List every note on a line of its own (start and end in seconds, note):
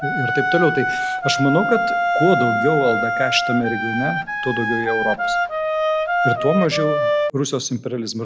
0.00 1.21 F#5
1.21 3.62 F5
3.62 4.23 G5
4.26 4.85 G#5
4.85 5.15 G5
5.17 5.47 F5
5.48 6.06 D#5
6.06 6.35 F5
6.35 6.66 D#5
6.70 7.30 D5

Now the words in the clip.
ir taip toliau. Tai aš manau, kad kuo daugiau LDK šitame regione, tuo daugiau į Europos. Ir tuo mažiau Rusijos imperializmą.